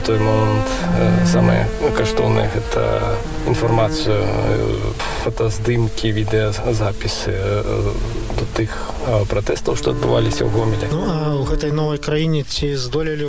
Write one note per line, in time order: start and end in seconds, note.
0.00 0.79 C4
0.79 1.60 F3
1.63 2.44 A3
2.45 3.24 A#3
3.24 4.05 D#3
4.09 4.85 D3
4.85 9.71 A3
9.71 12.14 D3